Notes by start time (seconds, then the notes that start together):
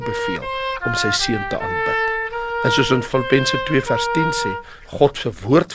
0.00 A#4
0.41 C5
0.80 F4
1.19 G4
1.59 A4
2.31 A#4
3.13 C5
3.86 A#4